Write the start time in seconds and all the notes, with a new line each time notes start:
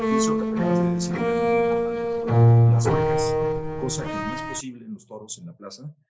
0.00 A3
0.57 F3
1.16 A#3
2.29 A#2
2.89 D#3
4.04 D#4